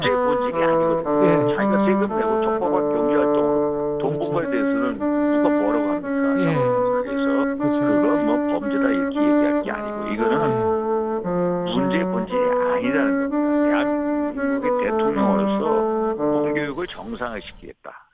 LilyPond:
\new Staff \with { instrumentName = "bassoon" } { \time 4/4 \tempo 4 = 115 b4 e4 d4 g4 | a4 d2.~ | d8 cis'4 d'2 cis'8~ | cis'8 b4 cis'4 d'4.~ |
d'8 cis'4 d'4 gis4 a8~ | a4. f4 fis4 b8~ | b8 cis'4 d'2 cis'8 | b8 a8 g4 a4 d4 | }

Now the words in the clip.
문제 본질이 아니거든요. 예. 자기가 세금 내고 적법한 경제 활동으로 돈번 그렇죠. 거에 대해서는 누가 뭐라고 합니까? 예. 자본사에서 그렇죠. 그건 뭐 범죄다 이렇게 얘기할 게 아니고 이거는 예. 문제 본질이 아니라는 겁니다. 대한민국의 대통령으로서 공교육을 정상화시키겠다.